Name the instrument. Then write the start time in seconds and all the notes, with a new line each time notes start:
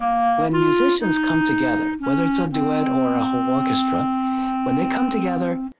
clarinet
0.00 A#3
0.51 F4
0.99 D#4
1.98 C#4
2.50 C4